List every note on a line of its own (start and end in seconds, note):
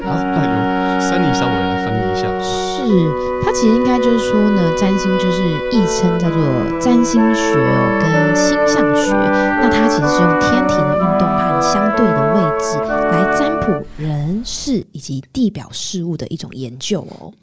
0.00 2.87 F#3
0.00 1.93 C#4
0.00 2.86 A#4
0.00 2.88 F#5
1.93 6.22 F#4
2.87 5.72 B3
2.87 7.17 B4
2.87 7.14 D5
5.72 6.19 A3
6.21 6.67 G#3
6.21 8.11 E4
6.67 7.14 E3
7.14 7.62 A3
7.14 9.08 A4
7.14 8.09 C#5
7.63 8.10 G3
8.10 8.55 F#3
8.10 10.96 D4
8.10 9.02 D5
8.55 9.02 D3
9.02 9.54 G3
9.02 9.50 B4
9.09 10.00 G4
9.54 10.01 A3
9.54 10.00 C#5
10.00 10.49 B3
10.00 10.95 F#4
10.00 11.90 D5
10.50 10.97 F#3
10.97 11.45 G3
10.97 11.91 B3
10.97 12.87 E4
11.46 11.91 E3
11.90 13.82 A3
11.90 12.87 A3
11.90 12.86 C#5
12.87 13.82 D3
12.87 13.82 F#4
12.87 13.83 D5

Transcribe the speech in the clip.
好，那由 Sunny 稍微来翻译一下好了。是，它其实应该就是说呢，占星就是亦称叫做占星学哦，跟星象学。那它其实是用天体的运动和相对的位置来占卜人事以及地表事物的一种研究哦。